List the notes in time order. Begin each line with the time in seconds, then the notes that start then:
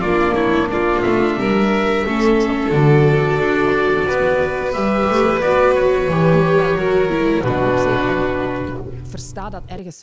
0.00 A#3 F4 D5
0.06 D4
0.34 E4 C#5
0.70 F4 D5
1.02 A3 E5
1.37 G3 A#4
2.06 A3 C#4 A4
2.71 D3 F#4 D5
3.39 D4
4.07 B3 B4
4.72 G3 G4 E5
5.09 A3
5.40 B3 F#4 D5
5.75 C#5
6.08 E3 G4
6.74 F#3 F#4 A#4
7.09 E4
7.43 B2 D4 F#4 B4